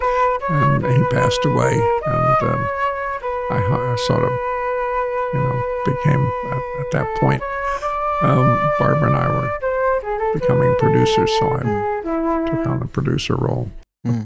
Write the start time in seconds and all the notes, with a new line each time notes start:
0.00 B4
0.40 C#5
0.81 B4
1.61 A#4
2.01 D#5
2.40 C#5
3.21 B4
6.98 A4
7.39 C#5
7.80 D5
9.61 C5
10.02 G#4
10.18 A4
10.40 B4
10.79 A4
11.62 G#4
12.03 E4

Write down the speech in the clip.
And he passed away, and um, I, I, sort of, you know, became at, at that point. Um, Barbara and I were becoming producers, so I mm. took on the producer role with mm.